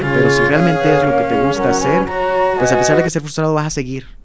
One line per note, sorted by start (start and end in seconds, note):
0.00 0.51 C#3
0.00 0.52 F4
0.00 0.49 G#4
0.00 0.52 C#5
0.49 0.78 C#4
0.49 1.03 G#4
0.49 1.26 C#5
0.49 1.54 F5
0.78 1.04 B3
1.04 1.30 A#3
1.04 2.07 C#4
1.30 1.55 G#3
1.30 1.55 G#4
1.55 2.56 F#3
1.55 1.81 A#4
1.55 1.79 F#5
1.79 2.06 B4
1.79 2.04 G#5
2.06 3.08 F#4
2.06 2.56 C#5
2.06 2.57 A#5
2.56 3.07 B3
2.56 3.07 D#5
2.56 2.92 G#5
2.92 3.05 B4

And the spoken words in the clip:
pero si realmente es lo que te gusta hacer, pues a pesar de que estés frustrado vas a seguir.